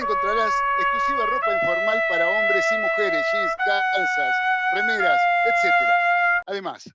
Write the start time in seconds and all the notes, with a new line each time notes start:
0.00 C#5
1.42 E5
3.58 F#5
4.99 F5